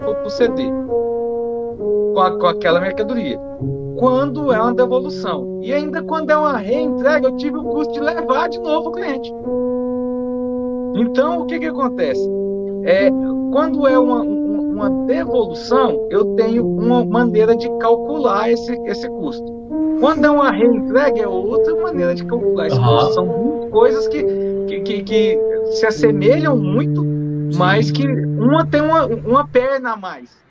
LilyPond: \new Staff \with { instrumentName = "tuba" } { \time 4/4 \tempo 4 = 67 cis'8 c'8 ais4 gis4 cis'4 | cis4 fis2~ fis8 b8~ | b8 ais2 b4.~ | b4. g4 c'4 d'8~ |
d'8 c'8 ais8 a8 g8 f4 ais8~ | ais2 dis'8 d'8 c'8 ais8 | a8 f8 g8 a8 ais8 a8 g4 | a4 d2. | }